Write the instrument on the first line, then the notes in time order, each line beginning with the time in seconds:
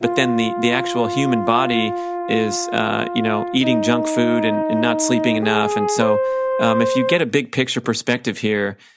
horn
0.01 F4
3.61 D#4
5.41 G#4
5.99 C5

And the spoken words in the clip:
But then the, the actual human body is, uh, you know, eating junk food and, and not sleeping enough. And so, um, if you get a big picture perspective here,